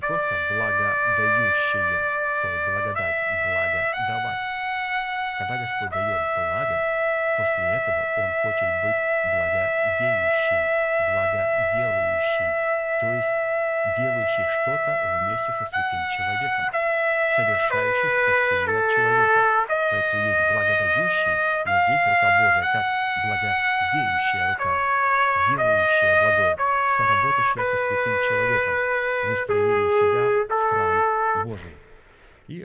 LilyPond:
\new Staff \with { instrumentName = "trumpet" } { \time 4/4 \tempo 4 = 61 d''2. e''4 | fis''2 e''2~ | e''1~ | e''1 |
fis''4 e''4 b'4 a'4 | dis''2 f''4 fis''4~ | fis''4 cis''4 dis''4 cis''4 | b'2 gis'4 a'4 | }